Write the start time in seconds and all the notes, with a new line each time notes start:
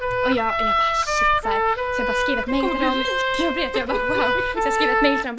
0.00 B4
0.36 E5
1.06 D5
1.42 A4
1.76 B4
2.47 C5
3.87 B4
4.55 A4